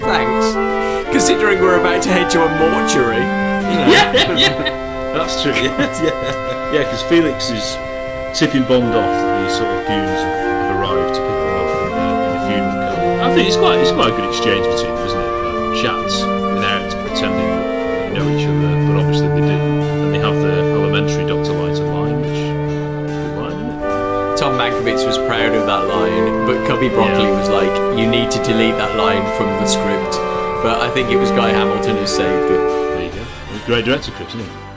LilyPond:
<<
  \new Staff \with { instrumentName = "flute" } { \time 4/4 \tempo 4 = 58 e''4 f''4 g''4. f''8 | e''1~ | e''8 f''4 g''4 dis''4 f''8~ | f''4 dis''8 d''2~ d''8~ |
d''8 e''4 fis''2~ fis''8~ | fis''2. d''4 | e''8 d''8 c''4 d''4 e''4~ | e''4 d''2. | }
  \new Staff \with { instrumentName = "viola" } { \time 4/4 c''8 b'8 a'4 d''4 c''8 b'8 | c''1~ | c''8 ais'2 c''4.~ | c''8 ais'8 a'8 ais'4 d''4.~ |
d''8 c''8 ais'8 a'2~ a'8~ | a'2. g'4~ | g'4 a'8 c''4 b'8 c''4~ | c''2 ais'4 a'4 | }
  \new Staff \with { instrumentName = "saxophone" } { \time 4/4 a'8 g'8 f'8 e'8 d'4 g'4~ | g'1~ | g'8 f'4 dis'8 f'8 g'4 c'8~ | c'8 f'2. ais8~ |
ais8 c'4 d'2~ d'8~ | d'1 | c'8 d'8 e'4 g'2 | a'2 g'4 fis'4 | }
  \new Staff \with { instrumentName = "double bass" } { \time 4/4 a4 d'8 c'8 b8 a8 g4 | c'1~ | c'8 d'4 dis'8 d'8 c'8 ais8 a8 | g8 f4 ais4. a8 g8~ |
g8 a4 d2~ d8~ | d2. b4 | c'8 b8 a4 g4 c'8 b8 | a8 g8 fis4 g4 d'4 | }
>>